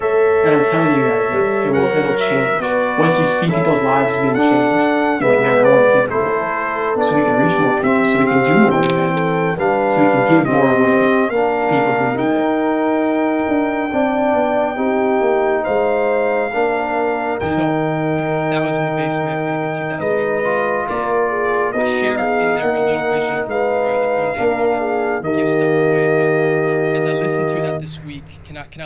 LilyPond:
<<
  \new Staff \with { instrumentName = "trumpet" } { \time 4/4 \tempo 4 = 69 e''2 fis''8 e''8 d''4 | e''4 fis''4 e''8 d''8 c''4 | d''4 e''8 f''8 g''4 f''4 | dis''4 f''4 g''2~ |
g''2 f''2 | g''2. dis''4 | d''4 dis''8 f''8 fis''4 f''4~ | f''4 dis''2. | }
  \new Staff \with { instrumentName = "horn" } { \time 4/4 cis''2. b'4 | a'2 b'4 a'4~ | a'8 g'2 a'8 b'4 | g'4 ais'2. |
d''4 g'4 c''4 ais'4~ | ais'2. b'4 | ais'8 gis'8 fis'8 gis'8 ais'4 b'4 | ais'8 gis'8 g'2. | }
  \new Staff \with { instrumentName = "trombone" } { \time 4/4 a'2 ais'4 fis'4 | e'4 d'4 b4 e'4 | d'4 c'2 d'4 | c'4 d'4 dis'2 |
d'4 dis'2 d'4 | dis'2.~ dis'8 f'8~ | f'4 dis'2. | d'4 ais2. | }
  \new Staff \with { instrumentName = "tuba" } { \time 4/4 a4. g8 fis4 b4 | cis'4 d'4 gis4 a4 | b4 c'4 e4 g4 | c'4 ais4 dis'4. d'8 |
c'8 b8 c'8 ais8 gis4 ais4 | dis2. gis4 | ais4 b4 ais4 gis4 | ais4 dis2. | }
>>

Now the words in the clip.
And I'm telling you guys this, it will it'll change. Once you see people's lives being changed, you're like, man, I want to give more. So we can reach more people, so we can do more events, so we can give more away to people who need it. So that was in the basement in 2018. And um, I share in there a little vision, right? Like one day we want to give stuff away. But um, as I listened to that this week, can I, can I